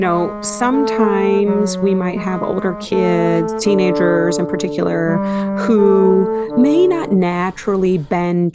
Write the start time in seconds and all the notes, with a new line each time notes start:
0.00 G#3
0.70 A3
1.46 F#3
2.14 G#3
2.90 A3
3.63 D3
5.05 G3
5.75 A3
6.46 D3